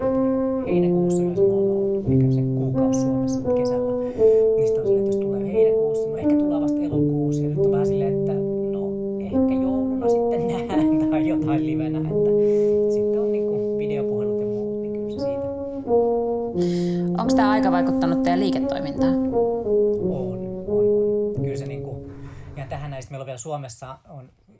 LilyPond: \new Staff \with { instrumentName = "tuba" } { \time 4/4 \tempo 4 = 87 c'4 f4 g4 c4 | c'4 b4 a4 g4 | a4 d'4 d4 g4~ | g4. c'4 ais4 dis'8~ |
dis'8 dis4 gis2~ gis8~ | gis2 cis'4 ais4 | f4 c'2 cis'8 c'8 | ais8 gis8 fis4 gis4 cis4 | }